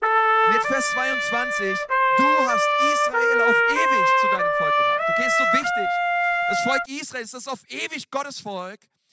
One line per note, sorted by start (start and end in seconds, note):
0.01 0.63 A4
0.63 1.88 D5
1.89 2.48 C5
2.48 3.10 D5
3.12 3.75 A#4
3.75 4.37 C5
4.38 4.98 D5
4.98 5.61 E5
5.63 6.86 F5